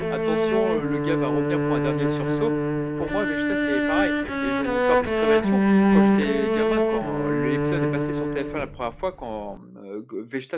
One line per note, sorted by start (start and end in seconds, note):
0.00 0.78 A3
0.78 3.07 D3
3.07 4.24 D4
4.28 4.65 C#4
4.65 5.04 B3
5.05 5.43 A3
5.43 6.21 G3
6.24 7.01 A3
7.01 8.57 D3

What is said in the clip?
Attention, euh, le gars va revenir pour un dernier sursaut. Pour moi, Vegeta, c'est pareil. Et je vais vous faire une petite révélation. Quand j'étais gamin, quand l'épisode est passé sur TF1 la première fois, quand euh, Vegeta